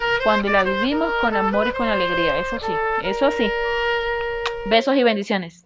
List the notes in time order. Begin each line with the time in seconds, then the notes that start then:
0.00 A#4
0.19 C5
0.46 D5
0.64 C5
0.91 A#4
1.31 A4
1.52 B4
1.73 C5
2.61 A4
3.03 A#4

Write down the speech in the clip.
cuando la vivimos con amor y con alegría, eso sí, eso sí. Besos y bendiciones.